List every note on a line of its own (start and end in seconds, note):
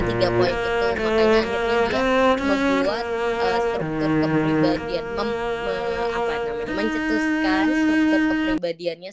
0.00 0.47 A#2
0.48 0.96 A#3
0.97 1.43 A3
1.43 1.91 A#3
1.91 2.38 C4
2.38 2.85 C#4
2.85 3.80 A#3
3.80 4.75 D#3
4.76 6.67 A#3
6.67 8.57 D#4